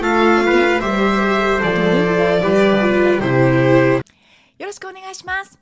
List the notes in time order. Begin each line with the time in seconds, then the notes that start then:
0.00 A3 F4 A4 F5
0.45 B4
0.80 G3 G4 C5 E5
1.62 F3 A4 D5
2.41 G3 G4 B4
2.81 F4
3.20 C3 E4 G4 C5